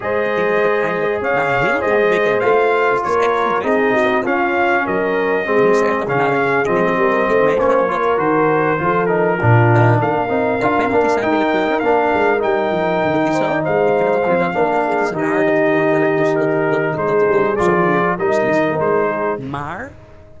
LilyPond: <<
  \new Staff \with { instrumentName = "trumpet" } { \time 4/4 \tempo 4 = 99 dis''2 f''4 dis''4 | f''4 cis''4 dis''4 f''4 | dis''2 f''4 dis''4~ | dis''8 cis''4 c''4. ais'4~ |
ais'8 f''2 g''4 f''8~ | f''8 g''2 f''4.~ | f''4 dis''2 ais'4 | c''4 d''4 dis''4 c''4 | }
  \new Staff \with { instrumentName = "horn" } { \time 4/4 c''2 cis''4 c''4~ | c''4 ais'4 gis'8 fis'8 f'4 | ais'4 gis'2~ gis'8 ais'8 | c''4 ais'4. a'4 f'8~ |
f'8 ais'2.~ ais'8~ | ais'2 c''16 d''16 c''4. | ais'8 gis'8 g'2. | gis'2 ais'4. gis'8 | }
  \new Staff \with { instrumentName = "trombone" } { \time 4/4 gis'1 | f'2 dis'4 cis'4~ | cis'4 c'4 cis'4 c'4~ | c'8 cis'8 f'8 fis'4 f'8 dis'8 d'8~ |
d'4 dis'8 f'8 d'8 dis'4 d'8~ | d'8 dis'2. c'8 | d'4 dis'2.~ | dis'4 f'4 dis'2 | }
  \new Staff \with { instrumentName = "tuba" } { \time 4/4 gis2 cis'4 gis4 | a4 ais4 c'4 cis'4 | fis4 gis4 cis4 f8 g8 | a8 ais4 dis4 f4 ais,8~ |
ais,8 ais8 c'8 d'8 ais8 dis'4 ais8 | gis8 g8 f8 dis4 gis4 f8 | ais4 dis2. | gis8 g8 f4 g8 dis8 gis4 | }
>>